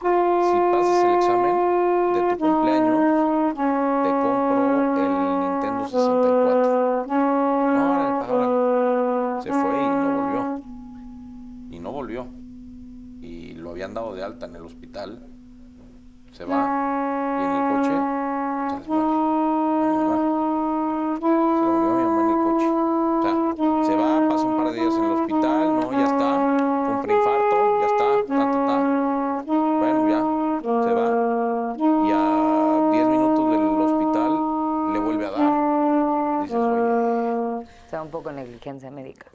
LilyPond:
\new Staff \with { instrumentName = "saxophone" } { \time 4/4 \tempo 4 = 51 f'2 dis'4 cis'4~ | cis'4 b4 cis'4 b4 | cis'4 b2.~ | b2 cis'2 |
dis'2 e'2 | dis'4 e'8 dis'8 cis'4 gis'4 | cis'4 dis'4 ais4 dis'4~ | dis'2 d'4 ais4 | }